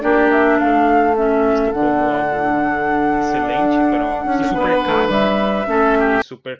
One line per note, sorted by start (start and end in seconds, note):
0.00 0.60 A#3
0.00 1.13 D4
0.00 0.58 G4
0.00 0.29 D5
0.30 0.58 E5
0.58 1.73 A3
0.58 4.53 A4
0.58 1.15 F5
1.16 1.72 C#4
1.16 1.71 E5
1.71 3.40 D3
1.71 5.66 D4
1.71 5.11 F#5
3.40 4.25 D4
4.25 4.53 C#4
4.53 4.83 B3
4.53 5.67 B4
4.86 5.08 A3
5.08 5.65 G3
5.08 6.22 E5
5.66 6.22 A3
5.66 6.22 C#4
5.66 5.98 A4
5.99 6.22 G4